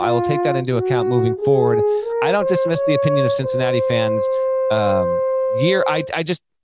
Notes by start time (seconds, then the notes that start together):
0.00 F4
0.70 F#4
1.38 G#4
2.02 A#4
2.38 C5
2.72 C#5
3.42 C5